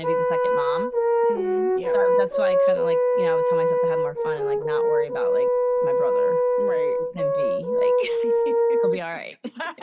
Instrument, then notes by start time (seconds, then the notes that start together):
horn
0.01 B4
0.92 A#4
1.36 F#4
1.83 B4
2.31 C#5
2.76 B4
4.15 A#4
4.37 G#4
4.61 A#4
5.09 B4
7.15 C#5
7.62 B4
8.05 A#4